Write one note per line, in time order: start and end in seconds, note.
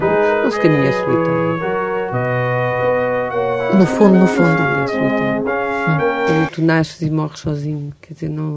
0.00 0.79 G#3
0.00 0.51 D#4
0.00 0.27 G#4
0.00 0.52 B4
0.27 0.53 A#4
0.51 1.57 G#4
0.51 1.58 B4
0.51 1.05 D#5
0.81 1.08 F#3
1.06 1.61 E3
1.06 2.12 C#5
1.58 2.11 F#3
1.58 3.59 F#4
1.58 2.11 A#4
2.11 2.78 B2
2.11 3.31 B4
2.11 3.30 D#5
2.81 3.31 B3
3.30 3.84 A#3
3.30 3.84 C#5
3.30 3.96 F#5
3.59 3.83 E4
3.83 4.38 C4
3.83 4.36 D#4
3.83 5.96 G#4
3.98 4.11 G#5
4.12 4.37 F#5
4.37 4.91 C#4
4.37 4.92 C#4
4.37 4.87 F5
4.87 5.45 G#3
4.87 5.44 C4
4.87 5.40 D#5
5.44 5.97 C#4
5.44 6.49 C#4
5.44 5.98 F5
5.96 6.49 A#3
5.96 6.49 A#4
5.96 6.49 G5